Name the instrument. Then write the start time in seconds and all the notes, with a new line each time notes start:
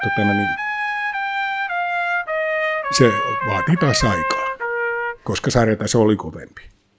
trumpet
0.00 G5
0.57 G#5
1.13 G5
1.68 F5
2.26 D#5
2.83 C#5
3.40 C5
3.75 C#5
3.86 D#5
4.00 C5
4.60 A#4